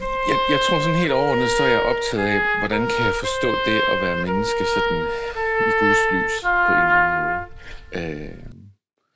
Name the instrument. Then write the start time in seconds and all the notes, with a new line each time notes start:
oboe
0.00 C5
1.08 A#4
2.16 G#4
2.70 A#4
3.22 C5
4.26 A#4
5.35 A4
6.42 F4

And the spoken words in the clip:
jeg, jeg tror sådan helt overordnet, så er jeg optaget af, hvordan kan jeg forstå det at være menneske sådan i Guds lys på en eller anden måde. Øh,